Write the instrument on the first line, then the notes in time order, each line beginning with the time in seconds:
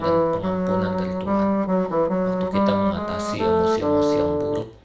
bassoon
0.00 E3
0.41 F#3
1.25 G3
1.66 F#3
1.90 E3
2.09 F#3
2.52 G3
2.95 G#3
3.38 A3
3.79 D3